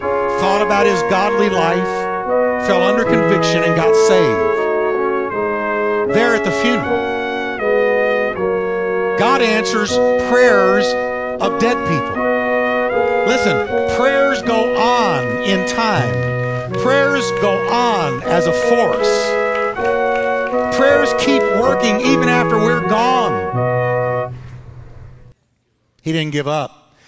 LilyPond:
<<
  \new Staff \with { instrumentName = "trumpet" } { \time 4/4 \tempo 4 = 79 cis''2. dis''4 | e''8 dis''8 cis''2 c''4 | e''4 fis''4 dis''4 cis''4~ | cis''4 dis''2 cis''4 |
dis''4 f''4 fis''4 dis''4~ | dis''2 cis''2 | dis''4 e''4 fis''4 dis''4 | e''8 dis''8 cis''2 dis''4 | }
  \new Staff \with { instrumentName = "horn" } { \time 4/4 gis'4 ais'2 b'4~ | b'4 a'8. gis'16 fis'4 gis'4~ | gis'4 fis'2.~ | fis'1 |
b'2 cis''4 b'4~ | b'2 ais'2 | b'2 cis''4 b'4~ | b'2 ais'4 b'4 | }
  \new Staff \with { instrumentName = "trombone" } { \time 4/4 f'2 fis'2 | gis'4 e'4 dis'8 cis'8 dis'4 | cis'2 b4 ais4~ | ais4 b2 cis'4 |
fis'4 gis'4 fis'2~ | fis'1~ | fis'4 gis'4 fis'2 | e'8 fis'8 gis'4 fis'2 | }
  \new Staff \with { instrumentName = "tuba" } { \time 4/4 cis'4 ais4 fis4 b4 | e4 a2 gis4 | cis'4 ais4 gis4 fis4~ | fis4 b2 ais4 |
b4 ais8 gis8 ais4 b4~ | b4 b,4 fis2 | b8 ais8 gis4 ais4 b8 ais8 | gis8 fis8 e4 fis4 b,4 | }
>>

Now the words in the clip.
thought about his godly life, fell under conviction, and got saved. There at the funeral. God answers prayers of dead people. Listen, prayers go on in time. Prayers go on as a force. Prayers keep working even after we're gone. He didn't give up.